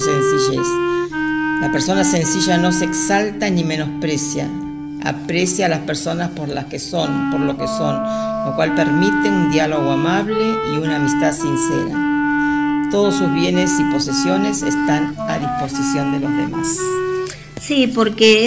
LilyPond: \new Staff \with { instrumentName = "clarinet" } { \time 4/4 \tempo 4 = 111 g'4 f'4 dis'4. d'8 | dis'2 d'2~ | d'1~ | d'4 cis'4 a2 |
d'2 e'4 a'4 | d'4 e'4 d'2 | cis'4 d'4 cis'4 d'4 | a8 b8 cis'4 d'8 e'8 fis'4 | }